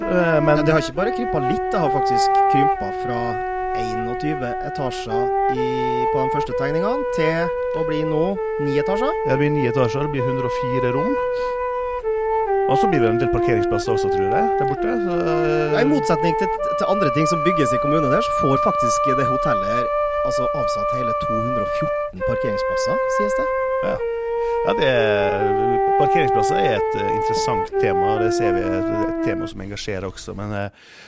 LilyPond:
\new Staff \with { instrumentName = "flute" } { \time 4/4 \tempo 4 = 65 e'4 fis'4 g'4 fis'4~ | fis'4. g'8 a'4 b'4~ | b'4 a'2 b'4~ | b'4 a'8 g'8 f'4 g'4 |
f'4 a'4 d''2~ | d''1 | c''2 ais'4 gis'8 g'8~ | g'4 a'4 g'8 f'8 e'4 | }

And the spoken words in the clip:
Uh, men ja, Det har ikke bare krympa litt, det har faktisk krympa fra 21 etasjer i, på de første tegningene til å bli nå ni etasjer. Ja, det blir ni etasjer, det blir 104 rom. Og så blir det en del parkeringsplasser også, tror jeg, der borte. Så, ja, I motsetning til, til, andre ting som bygges i kommunen der, så får faktisk det hotellet altså avsatt hele 214 parkeringsplasser, sies det. Ja. Ja, er, Parkeringsplasser er et uh, interessant tema, og det ser vi er et, tema som engasjerer også. Men uh,